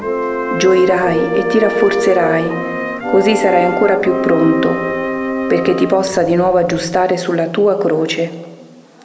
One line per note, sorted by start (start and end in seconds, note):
0.00 1.00 A3
0.00 1.00 C4
0.00 3.01 F4
0.00 0.99 C5
0.99 2.50 A#3
0.99 3.03 A#3
0.99 2.48 D5
2.48 3.02 C4
2.48 2.98 D#5
3.00 4.03 B3
3.00 4.02 D4
3.00 6.01 G4
3.00 4.00 F5
4.02 6.02 C4
4.02 6.04 C4
4.02 6.03 D#5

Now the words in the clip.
Gioirai e ti rafforzerai, così sarai ancora più pronto, perché ti possa di nuovo aggiustare sulla tua croce.